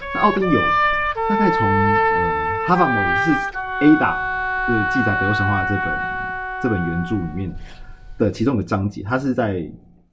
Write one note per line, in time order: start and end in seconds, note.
0.00 0.39 C#5
0.41 1.15 D5
1.15 2.73 A4
2.73 3.52 G4
3.53 7.47 F#4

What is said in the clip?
那奥丁有大概从呃哈法某是 Ada 就是记载北欧神话这本这本原著里面的其中一个章节，它是在